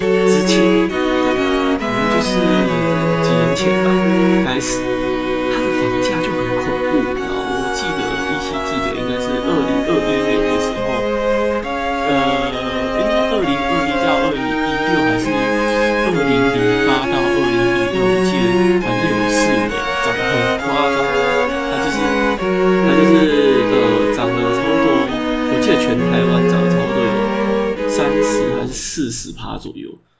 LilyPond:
<<
  \new Staff \with { instrumentName = "violin" } { \time 4/4 \tempo 4 = 67 cis''4 dis''4 e''8 dis''8 cis''4~ | cis''4 b'2. | fis''4. e''8 dis''2~ | dis''4 f''4 dis''4 f''4 |
g''4 gis''4 f''8 fis''8 gis''4 | ais''4 gis''4 fis''4 f''4 | fis''4 cis''4 b'4 cis''4 | dis''4 cis''2 b'4 | }
  \new Staff \with { instrumentName = "violin" } { \time 4/4 a'8 gis'8 fis'4 b'2 | ais'4 fis'2.~ | fis'2. gis'4 | c''4 cis''4 dis''4 cis''8 c''8 |
ais'4 c''4 gis'4 cis''4~ | cis''4 c''4 cis''8 dis''8 cis''4~ | cis''8 b'8 ais'4 gis'4 fis'8 e'8 | dis'4 gis'4 ais'4 gis'4 | }
  \new Staff \with { instrumentName = "viola" } { \time 4/4 fis'8 e'8 dis'8 cis'8 b4 gis'4 | fis'8 e'8 dis'2. | cis'2 b8 cis'8 dis'4 | gis'1 |
dis'2 cis'8 dis'8 f'4 | fis'8 f'8 dis'4 ais'4 gis'4 | cis'4 fis'8 e'8 dis'4 cis'4 | b2 ais4 dis'4 | }
  \new Staff \with { instrumentName = "cello" } { \time 4/4 fis4 b8 ais8 gis8 fis8 e4 | fis4 b,2 b4 | ais2 b4 c'4 | gis4 cis'4 c'4 cis'4 |
dis'4 gis4 cis'2 | fis4 gis4 ais8 c'8 cis'8 b8 | ais8 gis8 fis4 gis4 ais4 | b4 f4 g4 gis4 | }
>>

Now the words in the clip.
之前，对，反正就是几年前啦，开始它的房价就很恐怖，你知道？我记得依稀记得，应该是二零二一年的时候。呃，应该二零二一到二零一六，还是二零零八到二零一二？我记得反正有四年涨得很夸张哦。它就是它就是呃涨了差不多，我记得全台湾涨了差不多有三十还是四十趴左右。